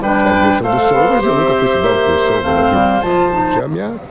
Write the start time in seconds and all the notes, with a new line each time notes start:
0.00 G3 D4 B4 G5
0.62 A3 A4 C5 F5
0.93 B3
1.18 C4 G4 E5
1.82 A#3
2.42 A3 C4 F5
2.72 G3
3.01 F3 F4 A5
3.31 D#4